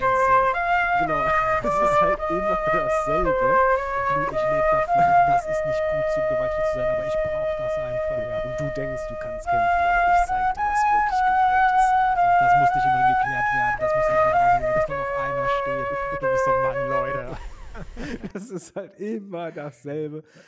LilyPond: \new Staff \with { instrumentName = "flute" } { \time 4/4 \tempo 4 = 111 c''4 f''4 dis''4 d''4 | dis''2 c''4 cis''4 | dis''4 f''4 dis''2~ | dis''1~ |
dis''4. f''4. fis''8 gis''8~ | gis''8 fis''2 f''4 fis''8~ | fis''8 gis''4 dis''4 f''8 dis''8 cis''8~ | cis''2 c''4 cis''4 | }